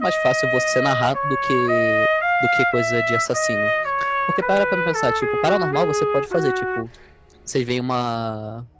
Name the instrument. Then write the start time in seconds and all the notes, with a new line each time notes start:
trumpet
0.00 D#5
1.14 C#5
1.68 D#5
2.21 F5
2.72 E5
3.32 D#5
3.84 C#5
4.40 B4
4.94 A4
5.21 G#4
5.47 F#4
5.72 G#4
6.30 F#4